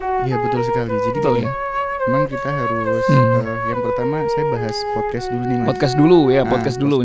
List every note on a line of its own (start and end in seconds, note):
0.00 0.29 F#4
0.30 0.55 G#4
0.55 0.84 A#4
0.88 1.13 B4
1.13 1.42 A#4
1.43 1.99 C#5
1.99 2.27 C5
2.31 2.85 C#5
2.85 3.42 C5
3.44 3.73 C#5
3.73 3.99 B4
3.99 4.56 A#4
4.56 5.13 G#4
5.16 6.87 F#4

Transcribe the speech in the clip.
iya betul sekali jadi Betul gini ya. memang kita harus Hmm. eh, yang pertama saya bahas podcast dulu nih mas Podcast dulu ya, Nah, podcast dulu.